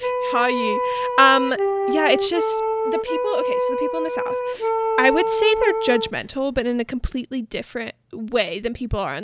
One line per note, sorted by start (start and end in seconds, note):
0.00 1.52 B4
1.54 2.30 G4
2.31 3.04 A4
3.04 4.56 B4
4.59 6.11 A4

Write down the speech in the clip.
How ye? Um, yeah, it's just the people. Okay, so the people in the South, I would say they're judgmental, but in a completely different way than people are on